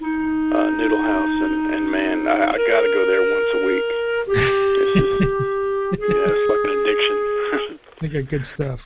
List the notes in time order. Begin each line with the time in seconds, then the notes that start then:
0.00 D#4
2.55 A#4
4.27 G4
5.98 G#4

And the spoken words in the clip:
uh, noodle house. And and man, I, I got to go there once a week. It's just, yeah, it's like an addiction. They got good stuff.